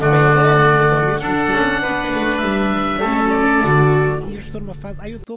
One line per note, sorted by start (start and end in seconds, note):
0.00 1.20 D3
0.00 1.20 A3
0.00 1.21 F#4
0.00 1.20 D5
1.20 1.50 D4
1.20 3.02 D4
1.20 1.81 A4
1.20 2.38 F#5
1.52 1.82 C#4
1.81 2.12 B3
1.81 3.00 B4
2.14 2.40 A3
2.38 3.00 G3
2.38 3.28 E5
3.00 3.62 A3
3.00 3.64 C#4
3.00 4.20 A4
3.31 4.21 D5
3.63 4.23 D3
3.63 4.24 F#4